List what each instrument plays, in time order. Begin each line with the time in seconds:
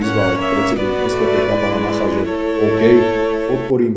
0.00 cello A#3, viola C#4, violin C#5 F#5
0.41 violin E5
0.75 cello B3, viola F#4, violin B4 D5
1.11 cello A3
1.49 cello G#3, viola E4
2.25 cello A3, violin A4 C#5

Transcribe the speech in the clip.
vyzval predsedu SPPK, pána Macha, že OK, podporím